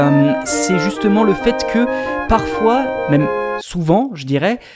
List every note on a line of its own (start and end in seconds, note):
0.00 0.45 C4
0.00 0.46 D#4
0.00 0.46 D#5
0.00 0.23 A5
0.26 0.46 G5
0.46 0.92 D4
0.46 0.70 A#4
0.46 0.69 D5
0.46 0.91 F5
0.70 0.93 A4
0.70 0.93 C5
0.92 1.14 D#4
0.92 1.16 G4
0.92 1.35 A#4
0.92 1.85 G5
1.14 1.37 D4
1.14 1.39 F4
1.35 1.59 C4
1.35 2.05 D#4
1.35 2.25 C5
1.59 1.82 A#3
1.82 2.04 C4
1.82 2.28 G#5
2.05 2.28 D4
2.05 2.27 F4
2.28 2.51 D#4
2.28 2.51 G4
2.28 2.72 A#4
2.28 3.19 G5
2.51 2.72 D4
2.51 2.72 F4
2.72 2.94 C4
2.72 3.17 D#4
2.72 3.61 C5
2.95 3.17 A#3
3.17 3.61 G#3
3.17 3.61 F4
3.17 3.61 G#5